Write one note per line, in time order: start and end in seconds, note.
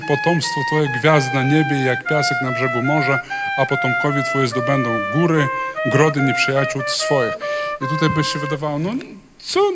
0.00 0.41 G#5
0.42 0.83 A#5
0.83 1.04 G#5
1.04 2.04 G5
2.04 2.45 F5
2.45 2.83 E5
2.83 3.24 F5
3.29 3.69 G5
3.69 4.08 F5
4.08 4.49 E5
4.51 5.33 D5
5.35 5.74 C5
5.74 6.15 D#5
6.17 6.55 F5
6.55 6.75 D#5
6.78 6.98 D5
6.98 7.39 D#5
7.40 7.80 D5
7.80 8.62 C5